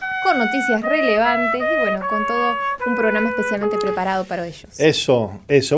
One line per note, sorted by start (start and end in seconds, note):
0.00 0.81 F#5
0.82 1.22 D#5
1.23 1.59 E5
1.59 1.99 D#5
2.01 2.79 C#5
2.79 3.60 B4
3.61 4.01 G#4